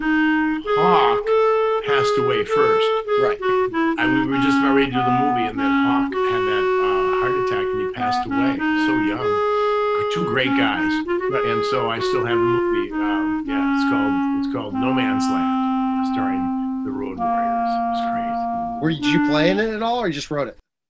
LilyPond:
\new Staff \with { instrumentName = "clarinet" } { \time 4/4 \tempo 4 = 98 dis'4 gis'4 a'4 gis'4 | a'4 gis'8 fis'8 e'8 dis'8 cis'4 | b4 cis'4 fis'2~ | fis'4 b8 cis'8 dis'4 gis'4~ |
gis'4 cis'8 dis'8 f'16 fis'16 gis'4 fis'8 | f'4 dis'4 cis'2 | c'1 | ais2. d'4 | }